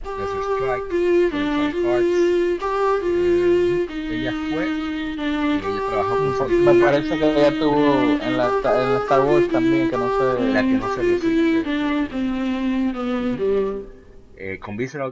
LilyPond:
\new Staff \with { instrumentName = "viola" } { \time 4/4 \tempo 4 = 139 g'2 f'4 d'4 | f'2 g'4 f'4~ | f'4 dis'2. | d'4 g'2 f'4 |
dis'2 d'4 dis'8 g'8 | gis'4 g'8 f'8 e'4 g'4 | c'4 g'8 f'8 e'4 d'4 | c'2 b4 g4 | }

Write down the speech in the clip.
Desert Strike, después de Electronic Arts. ella fue ella trabajó con Silicon Me parece que ella tuvo en la, en la Star Wars también, que no sé. La que no salió, sí. Eh, con Visceral